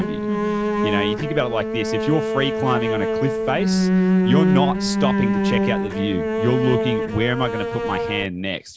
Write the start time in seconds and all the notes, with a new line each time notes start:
0.00 G#3
1.21 A3
3.57 F#3
4.73 G3
5.92 A3
7.09 A#3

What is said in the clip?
of you. Mhm. You know, you think about it like this if you're free climbing on a cliff face, you're not stopping to check out the view. You're looking, where am I going to put my hand next?